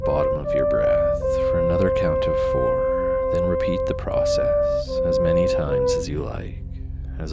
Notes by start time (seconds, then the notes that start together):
0.00 C5
0.43 D5
1.21 C5
4.05 D5
4.87 C5
5.67 B4